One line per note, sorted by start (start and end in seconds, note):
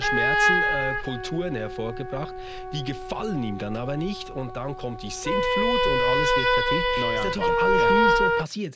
0.00 1.03 G#4
1.03 5.24 F#4
5.24 7.35 B4
7.40 8.43 A#4